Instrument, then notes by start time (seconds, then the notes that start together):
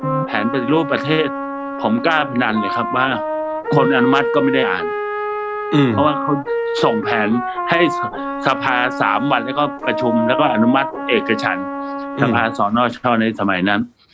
trombone
0.00 C4
0.28 C#4
2.54 F4
3.10 D#4
3.64 A#4
4.78 G#4
5.90 C#4
6.45 A#4
7.02 G#4
7.31 F#4
7.55 F4
8.15 C#4
9.81 D#4
10.95 C#4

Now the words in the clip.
แผนปฏิรูปประเทศผมกล้าพนันเลยครับว่าคนอนุมัติก็ไม่ได้อ่านอืมเพราะว่าเขาส่งแผนให้สภาสามวันแล้วก็ประชุมแล้วก็อนุมัติเอกฉันท์สภาสอนอชในสมัยนั้น